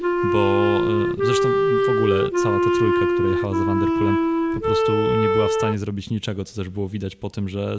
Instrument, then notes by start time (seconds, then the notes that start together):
clarinet
0.00 F4
1.16 G4
2.30 F4
3.48 E4
4.60 A4